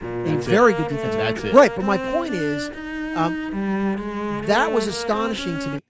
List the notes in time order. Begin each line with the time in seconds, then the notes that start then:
0.01 A#2
0.45 A#3
0.90 A3
1.38 A#3
1.81 C4
2.26 D4
2.74 D#4
3.52 G3
3.98 G#3
4.43 A3
4.88 A#3
5.13 C4
5.37 C#4